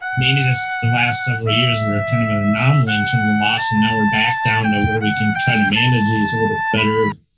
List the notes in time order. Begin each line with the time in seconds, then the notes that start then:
0.00 F#5
1.45 E5
2.86 F#5
3.57 A5
4.63 G5
5.01 F#5
5.35 G5
5.74 A5
6.77 B5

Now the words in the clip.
maybe this the last several years were kind of an anomaly in terms of loss and now we're back down to where we can try to manage these a little bit better